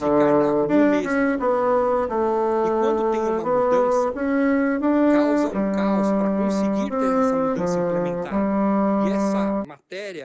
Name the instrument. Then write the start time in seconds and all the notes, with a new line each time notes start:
bassoon
0.00 D3
0.67 D4
1.03 C#4
1.39 B3
2.08 A3
3.42 B3
4.14 C#4
4.80 D4
5.53 G3
6.89 C4
7.56 F3
8.30 G3